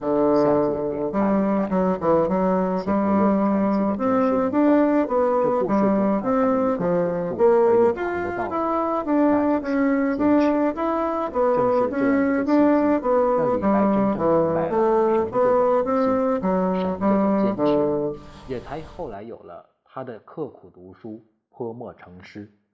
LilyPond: \new Staff \with { instrumentName = "bassoon" } { \time 4/4 \tempo 4 = 106 d2 g4 fis8 e8 | fis4 g2 c'4 | d'4 b4 g4 c'4 | f4 ais4 f'4 e'4 |
d'4 cis'4 d'4 e'4 | b4 cis'4 d'4 b4 | g4 e4 a4 b4 | c'4 fis4 g4 d4 | }